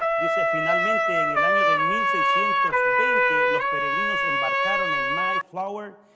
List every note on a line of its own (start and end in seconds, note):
0.00 1.35 E5
1.35 1.77 D5
1.77 2.68 C#5
2.71 3.59 B4
3.59 5.41 C#5